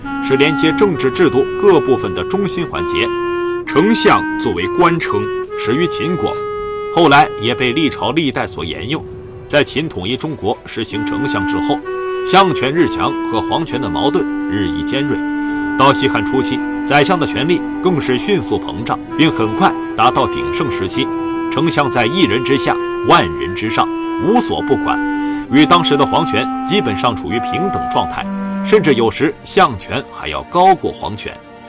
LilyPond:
\new Staff \with { instrumentName = "clarinet" } { \time 4/4 \tempo 4 = 66 cis'4 fis'2 f'4 | dis'4 f'8 fis'8 gis'2~ | gis'4 fis'2. | d'4 fis'4 e'4 d'4~ |
d'1~ | d'4 e'4 f'4 e'4 | f'2 e'4 d'4 | c'2 b4 g4 | }